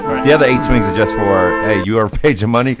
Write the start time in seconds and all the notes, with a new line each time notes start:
0.00 A3 C4 E4 A4
0.50 D4
0.93 E4 A4 C5